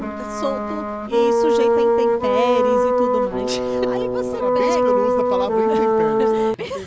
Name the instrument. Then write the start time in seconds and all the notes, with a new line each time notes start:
bassoon
0.00 G#3
1.10 A#3
2.19 B3
3.29 B2
4.37 B3
5.46 A3